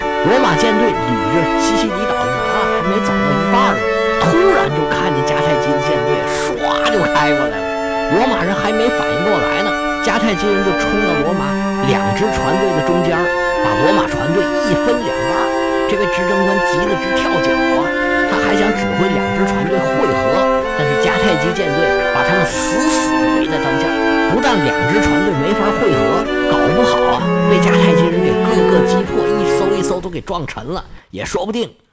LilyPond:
<<
  \new Staff \with { instrumentName = "violin" } { \time 4/4 \tempo 4 = 64 d''4 e''4 fis''4 e''4~ | e''4 d''2 fis''4 | a''4 fis''2 g''4 | ais''2 a''4 ais''4~ |
ais''4 a''4 g''4 f''4~ | f''4 e''4 fis''4 g''4 | a''4 g''4 fis''4 e''4 | d''4 cis''8 b'8 a'4 gis'4 | }
  \new Staff \with { instrumentName = "saxophone" } { \time 4/4 a'2 d''2 | cis''4 a'2 d''4 | e''4 d''2.~ | d''4 e''4 c''4 d''4 |
c''1 | b'4 c''2 d''4 | c''4 ais'8 a'2 g'8 | fis'4 gis'4 fis'4 f'4 | }
  \new Staff \with { instrumentName = "cello" } { \time 4/4 fis'4 e'4 b'2 | a'8 g'8 fis'2 a'4~ | a'2. d'4 | g'2 f'2 |
g'4 f'4 e'4 f'8 a'8 | g'2 a'4 g'8 f'8 | dis'4 e'4 d'4 cis'4 | d'8 b8 gis4 a8 b8 cis'4 | }
  \new Staff \with { instrumentName = "cello" } { \time 4/4 d'4 cis'4 b8 a8 g4 | a4 d2 d'4 | cis'4 d'2 ais8 a8 | g4 c'4 f'8 dis'8 d'4 |
e'4 f'4 c'4 d'4 | g4 c'4 a4 b4 | c'4 cis'4 d'4 a4 | b4 f4 fis4 cis4 | }
>>